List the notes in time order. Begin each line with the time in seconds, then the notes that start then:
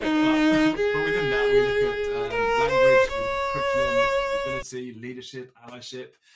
0.02 D#4
0.76 G#4
2.30 A#4
2.68 C5
3.08 C#5